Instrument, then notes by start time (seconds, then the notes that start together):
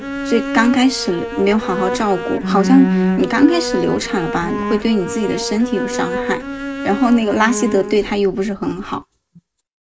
cello
0.00 C#4
0.80 A#3
1.59 B3
2.01 A#3
2.42 F#3
3.20 B3
4.01 A#3
4.42 G#3
4.80 A#3
5.60 B3
6.40 C#4
7.21 G#3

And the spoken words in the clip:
最刚开始没有好好照顾。好像你刚开始流产了吧，会对你自己的身体有伤害。然后那个拉希德对她又不是很好。